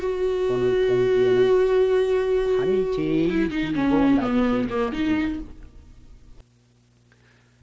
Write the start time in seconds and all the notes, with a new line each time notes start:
0.00 F#4
3.29 E4
3.50 D#4
3.74 C#4
4.21 B3
4.69 A#3
4.92 D#4